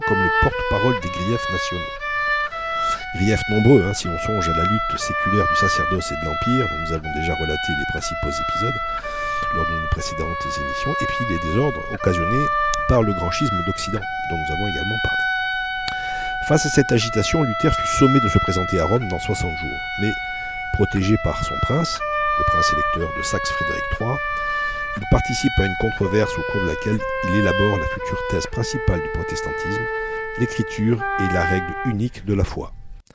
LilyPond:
\new Staff \with { instrumentName = "oboe" } { \time 4/4 \tempo 4 = 60 a'8 b'8 cis''4 d''8 e''8 fis''4 | e''4 d''4 e''4 fis''4 | e''4 d''4 cis''2 | d''4 e''4 fis''2~ |
fis''4 e''2 fis''4~ | fis''4 e''4 d''4 cis''4 | d''4 fis''4 b'4 c''4 | b'8 a'2~ a'8 g'4 | }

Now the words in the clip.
comme le porte-parole des griefs nationaux. Griefs nombreux, hein, si l'on songe à la lutte séculaire du sacerdoce et de l'Empire, dont nous avons déjà relaté les principaux épisodes lors de nos précédentes émissions, et puis les désordres occasionnés par le grand schisme d'Occident, dont nous avons également parlé. Face à cette agitation, Luther fut sommé de se présenter à Rome dans 60 jours, mais protégé par son prince, le prince électeur de Saxe Frédéric III, il participe à une controverse au cours de laquelle il élabore la future thèse principale du protestantisme, l'écriture et la règle unique de la foi,